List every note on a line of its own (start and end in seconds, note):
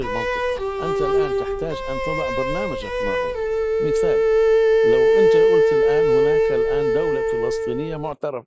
0.02 0.57 B4
0.57 1.69 G4
1.70 2.81 C5
2.81 3.34 B4
3.34 8.11 A4